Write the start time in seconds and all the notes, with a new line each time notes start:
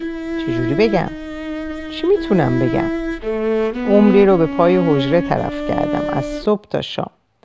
0.00 E4
1.05 D#4
2.14 E4
3.22 A3
3.73 B3
4.27 C#4
5.36 D4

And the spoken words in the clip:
چجوری بگم؟ چی می‌تونم بگم؟ عمری رو به پای حجره طرف کردم از صبح تا شام.